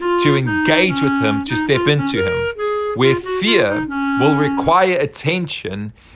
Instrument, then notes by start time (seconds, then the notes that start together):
clarinet
0.00 F4
0.43 D#4
0.86 C#4
1.47 D#4
1.71 F4
1.95 C#4
2.14 A#4
2.55 G#4
3.00 F4
3.22 F#4
3.44 F4
3.65 D#4
3.86 C#4